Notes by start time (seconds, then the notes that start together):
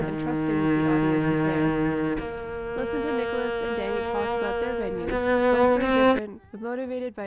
0.00 D#3
2.18 A#3
5.10 B3
5.81 C4